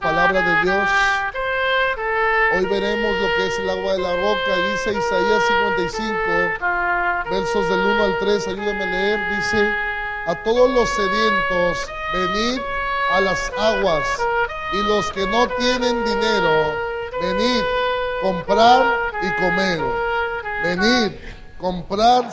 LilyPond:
\new Staff \with { instrumentName = "oboe" } { \time 4/4 \tempo 4 = 91 g'8 gis'8 g'4 c''4 a'4 | ais'2 c''4. ais'8~ | ais'4 a'4 f'4 ais'4~ | ais'4 gis'2. |
cis''2 dis''4 cis''4~ | cis''8 b'8 cis''8 ais'8 dis''4 cis''8 b'8 | ais'2 b'2 | ais'4 gis'4 ais'4 gis'8 fis'8 | }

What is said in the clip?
palabra de Dios. Hoy veremos lo que es el agua de la roca. Dice Isaías 55, versos del 1 al 3, ayúdame a leer. Dice, a todos los sedientos, venid a las aguas, y los que no tienen dinero, venid, comprar y comer. Venid, comprar